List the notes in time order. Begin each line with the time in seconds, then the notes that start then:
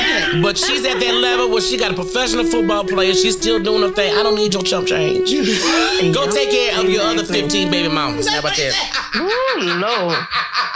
0.00 D#4
0.25 F4
0.55 F#4
2.25 E4
2.81 F#4
3.40 E4
3.64 F#4
3.93 G#4
4.51 F#4
5.62 E4
5.87 F#4
6.17 G#4
6.71 F#4
6.99 E4
7.29 D4